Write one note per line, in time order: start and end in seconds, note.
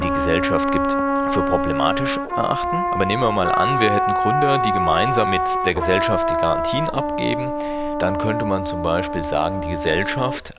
0.00 2.29 C#4
2.29 3.43 F4
3.43 5.74 F#4
5.78 6.92 E4
6.92 10.38 D4